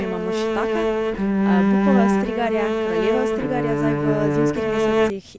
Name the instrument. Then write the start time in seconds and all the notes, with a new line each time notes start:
cello
0.00 A3
1.17 G3
2.25 A3
3.42 D3
4.55 A3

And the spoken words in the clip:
imamo še take. Eh, bukove ostrigarje, kraljeve ostrigarje zdaj v zimskih mesecih